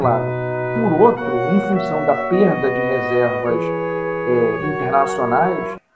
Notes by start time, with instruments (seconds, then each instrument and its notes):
0.00 tuba B2, trombone D#4, horn F#4, trumpet B4
1.16 tuba A#3, trombone F#4, horn C#5, trumpet F#5
1.75 trumpet E5
2.31 tuba B3, trumpet D#5
2.58 horn B4
3.45 tuba E3, trombone G#4, trumpet C#5
4.62 tuba F#3, trombone F#4, horn A#4
5.20 trombone E4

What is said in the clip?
lado. Por outro, em função da perda de reservas é, internacionais,